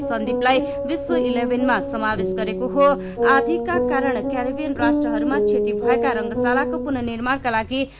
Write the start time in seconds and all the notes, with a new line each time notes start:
0.00 C#4
0.26 B3
0.55 C#4
1.09 B3
1.57 C#4
2.16 F#3
3.17 A#3
3.72 B3
4.22 C#4
4.78 D4
5.30 G#3
5.81 A#3
6.34 B3